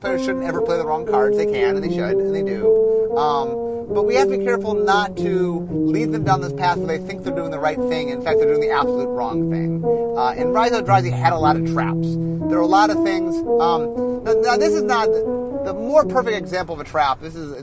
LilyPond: \new Staff \with { instrumentName = "tuba" } { \time 4/4 \tempo 4 = 116 c'4 ais4 gis4 g8 f8 | g4 a4 ais4. gis8 | g4 gis8 fis8 f4 dis4 | cis4 fis4 cis'4 b4 |
a4 b4 e4 ais4 | b4 b,4 e2 | dis'4 e'4 ais4 b8 a8 | gis4 a8 b8 cis'4 fis4 | }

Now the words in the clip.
players shouldn't ever play the wrong cards. They can and they should and they do. Um, but we have to be careful not to lead them down this path where they think they're doing the right thing. In fact, they're doing the absolute wrong thing. Uh, and Rise Eldrazi had a lot of traps. There are a lot of things. Um, now, now, this is not the, the, more perfect example of a trap. This is